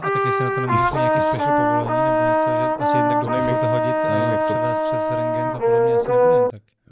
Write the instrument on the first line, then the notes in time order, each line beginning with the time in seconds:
trombone
0.02 G4
0.68 F4
0.94 D#4
1.38 D4
1.88 D#4
2.79 D4
3.27 D#4
5.58 A#3
6.05 B3